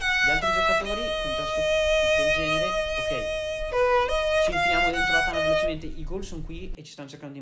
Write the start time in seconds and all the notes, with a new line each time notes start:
0.00 F#5
0.41 E5
0.85 D#5
3.72 B4
4.08 D#5
4.52 F5
4.92 F#5
5.32 D#5